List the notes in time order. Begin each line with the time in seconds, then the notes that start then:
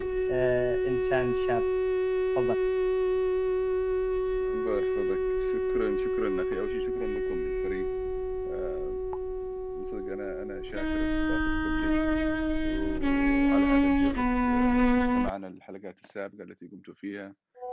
0.00 F#4
10.75 D#4
13.01 C#4
14.15 B3